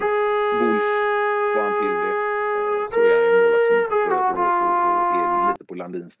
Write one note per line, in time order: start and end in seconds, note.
0.00 2.90 G#4
2.92 3.88 A#4
3.90 4.10 G#4
4.10 4.34 F#4
4.35 5.56 F4